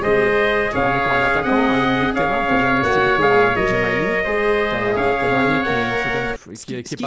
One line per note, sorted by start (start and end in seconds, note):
0.00 0.71 G#3
0.00 2.82 G#4
0.00 0.71 C5
0.00 0.73 D#5
0.71 1.44 C#4
0.71 1.42 C#5
0.71 1.42 F5
1.42 2.13 C4
1.42 2.14 D#5
1.42 2.13 F#5
2.13 2.47 C#4
2.13 4.23 C#5
2.13 2.83 F5
2.47 2.82 C4
2.82 3.17 A#3
2.82 3.18 F#4
2.82 3.18 F#5
3.17 3.52 G#3
3.17 3.54 G#4
3.17 3.56 F5
3.56 4.26 F#3
3.56 4.26 A#4
3.56 4.96 D#5
4.23 4.96 G#3
4.23 5.66 G#4
4.23 4.94 C5
4.95 5.30 C#4
4.95 6.36 C#5
4.95 5.62 F5
5.30 5.65 C4
5.62 6.36 A#3
5.62 6.36 A#4
5.62 6.33 F#5